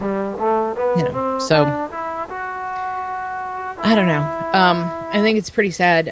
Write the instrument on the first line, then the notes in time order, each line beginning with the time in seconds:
trombone
0.00 G3
0.39 A3
0.76 B3
1.12 C4
1.52 D4
1.90 E4
2.29 F#4
3.77 E4